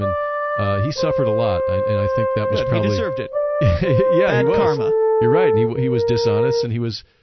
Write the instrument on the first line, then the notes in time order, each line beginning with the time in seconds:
horn
0.00 D5
0.95 C5
3.32 D5
3.82 C5
4.29 A#4
4.75 A4
5.74 A#4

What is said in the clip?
And uh, he suffered a lot, and I think that was Good. probably he deserved it. yeah, Bad he was. karma. You're right, and he he was dishonest, and he was.